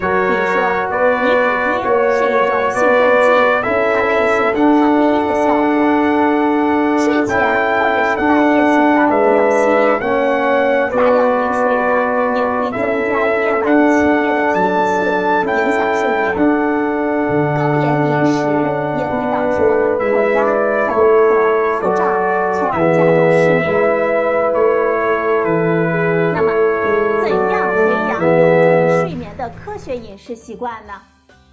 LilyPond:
<<
  \new Staff \with { instrumentName = "trumpet" } { \time 4/4 \tempo 4 = 66 cis''4 d''4 cis''4 d''4 | e''4 fis''2. | g''4 fis''4 e''4 fis''4 | d''2 e''4 fis''4 |
a''4 g''4 fis''2~ | fis''2 e''8 d''8 cis''4 | d''4 e''2 cis''4 | b'4 cis''4 d''4 e''4 | }
  \new Staff \with { instrumentName = "horn" } { \time 4/4 ais'4 b'4 cis''4 b'4 | a'1~ | a'2 b'4 cis''4 | b'2 a'2~ |
a'1~ | a'4 b'2 a'4~ | a'4 gis'4 b'4. a'8~ | a'8 gis'8 a'2 gis'4 | }
  \new Staff \with { instrumentName = "trombone" } { \time 4/4 fis'1 | e'4 d'2. | e'4 d'2 cis'4 | fis'2 e'4 d'4~ |
d'4 e'4 d'2~ | d'2 e'2 | fis'4 b4 e'2~ | e'2 fis'8 a8 b4 | }
  \new Staff \with { instrumentName = "tuba" } { \time 4/4 fis4 b4 ais4 b4 | cis'4 d'2. | cis'4 d'4 gis4 ais4 | b2 cis'4 d'4 |
fis4 cis'4 d'4 d4 | d'8 cis'8 b8 a8 gis4 a4 | fis4 e4 gis4 a4 | e4 a8 gis8 fis4 e4 | }
>>